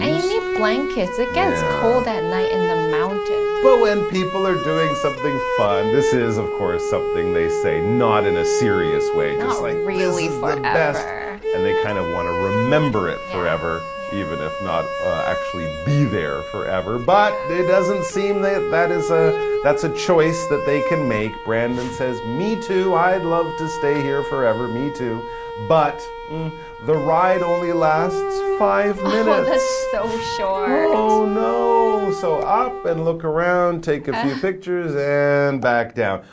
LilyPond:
\new Staff \with { instrumentName = "violin" } { \time 4/4 \tempo 4 = 58 fis'4 b'4 a'4 gis'4 | cis''4 b'8 a'8 gis'2~ | gis'2. a'8 b'8~ | b'8 cis''2.~ cis''8~ |
cis''8 c''4 gis'2 c''8~ | c''8 ais'2.~ ais'8~ | ais'2 c''4 g'4 | c''4 ais'8 gis'8 g'2 | }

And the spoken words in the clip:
And you need blankets. It gets Yeah. cold at night in the mountain. But when people are doing something fun, this is, of course, something they say not in a serious way. Not just like, really this is the best. And they kind of want to remember it Yeah, forever, yeah. Even if not uh, actually be there forever. But it doesn't seem that that is a, that's a choice that they can make. Brandon says, Me too. I'd love to stay here forever. Me too. But mm, the ride only lasts five minutes. Oh, that's so short. Oh no! So up and look around, take a few pictures, and back down.